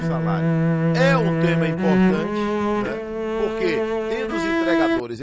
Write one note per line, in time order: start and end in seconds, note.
0.00 1.77 E3
1.77 2.13 F#3
2.13 2.85 G#3
2.87 4.30 A3
4.30 5.00 E4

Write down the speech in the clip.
salário. É um tema importante, né? Porque tendo os entregadores